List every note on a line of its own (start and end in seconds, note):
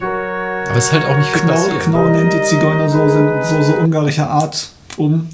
0.00 1.92 F#3
0.00 1.94 F#4
0.00 2.91 A#4
0.00 1.91 C#5
1.93 2.90 G3
1.93 3.86 D#4
1.93 2.90 D#5
2.91 3.86 G#3
2.91 3.86 G#4
2.91 3.86 B4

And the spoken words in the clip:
Aber es ist halt auch nicht viel Knorr, passiert. Knorr nennt die Zigeunersoße in so, so ungarischer Art um.